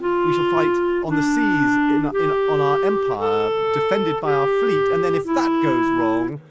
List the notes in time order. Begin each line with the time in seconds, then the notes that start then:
0.00 F4
1.06 D4
2.11 G4
3.18 A4
4.23 G4
5.24 E4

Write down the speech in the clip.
we shall fight on the seas in, in, on our empire, defended by our fleet. And then, if that goes wrong,